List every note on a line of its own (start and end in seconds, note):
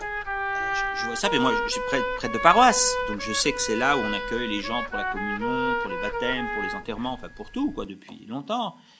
0.00 0.24 G#4
0.25 1.22 G4
1.22 1.71 A#4
1.71 2.20 B4
2.22 2.68 C#5
2.68 3.16 B4
3.18 3.42 C#5
3.44 4.63 B4
4.63 4.87 C#5
4.91 5.15 F#4
5.15 5.39 G#4
5.39 5.88 A#4
5.88 6.12 B4
6.12 6.35 A#4
6.35 6.84 G#4